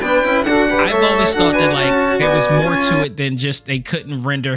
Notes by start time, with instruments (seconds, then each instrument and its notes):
0.00 bassoon B3, cello D4, saxophone B4, violin G5
0.24 bassoon C#4, cello E4
0.43 bassoon D4, cello F#4, saxophone A4, violin F#5
0.68 cello G4, saxophone B4
0.87 bassoon A3, cello A4, saxophone C#5, violin E5
1.32 bassoon D4, cello F#4, saxophone A4, violin F#5
1.52 saxophone B4, violin G#5
1.75 bassoon C#4, saxophone C#5, violin A5
2.18 bassoon B3, saxophone D5, violin G#5
2.61 bassoon C#4, cello F4, saxophone C#5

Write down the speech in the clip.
I've always thought that like there was more to it than just they couldn't render